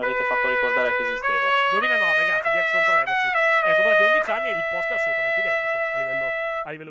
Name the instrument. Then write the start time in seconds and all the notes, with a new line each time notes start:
trumpet
0.02 B4
1.22 C#5
1.81 D#5
2.44 E5
3.06 F#5
3.34 E5
3.62 D#5
4.27 E5